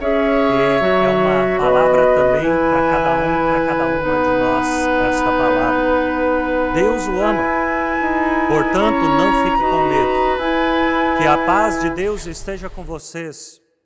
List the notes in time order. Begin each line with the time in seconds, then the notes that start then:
0.00 C#4 G#4 C#5 E5
0.80 F#3 F#4
1.59 B3 B4 D#5
2.39 E3 E4 G#5
4.00 B3 D#4 F#5
7.17 E4 G#5
8.01 D#4
8.77 C#4 C#5 A#5
9.58 D#4 F#4 B4
10.37 E4 G#5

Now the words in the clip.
que é uma palavra também para cada um, para cada uma de nós, esta palavra. Deus o ama, portanto, não fique com medo. Que a paz de Deus esteja com vocês.